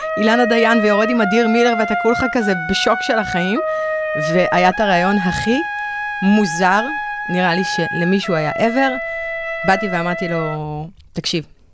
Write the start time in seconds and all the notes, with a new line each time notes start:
0.00 D#5
1.19 F5
2.38 F#5
3.55 D#5
4.71 G#5
8.22 E5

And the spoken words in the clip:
אילנה דיין ויורד עם אדיר מילר, ואתה כולך כזה בשוק של החיים, והיה את הרעיון הכי מוזר, נראה לי שלמישהו היה ever, באתי ואמרתי לו, תקשיב,